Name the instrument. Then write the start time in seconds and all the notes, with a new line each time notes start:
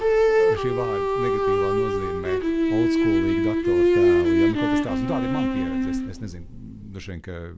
viola
0.00 A4
0.55 G4
2.25 F#4
2.41 E4
3.64 F4
4.24 E4
4.54 D4
4.86 C4